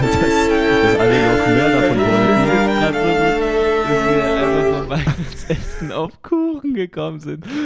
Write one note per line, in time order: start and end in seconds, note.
0.00 0.96 C#4
0.00 0.99 E4
0.00 1.94 A4
0.00 0.49 A5
0.49 0.97 G5
0.96 1.92 D4
0.96 3.88 D4
0.96 1.95 F5
1.94 2.89 G3
1.94 2.91 A#4
1.94 2.46 E5
2.46 2.67 F5
2.67 2.91 G5
2.89 4.82 A3
2.89 4.38 A4
2.89 3.40 F5
3.40 4.85 E5
3.88 4.85 C#4
4.38 4.86 G4